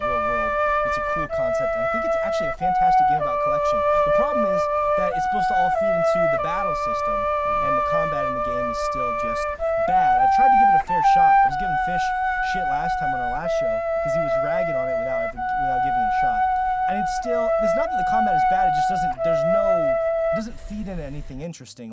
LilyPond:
\new Staff \with { instrumentName = "flute" } { \time 4/4 \tempo 4 = 94 d''2 e''2 | fis''4 d''2. | fis''4 e''4 d''2~ | d''2. e''8 fis''8 |
g''4 a''16 g''8. fis''2~ | fis''4 e''2. | fis''2. e''4 | fis''2 e''2 | }